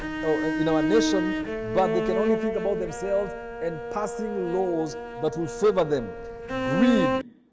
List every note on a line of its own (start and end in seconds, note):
0.00 1.45 D#4
1.46 2.88 A3
2.88 6.49 A#3
6.49 7.21 C4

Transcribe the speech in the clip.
uh, in our nation, but they can only think about themselves and passing laws that will favor them. Greed,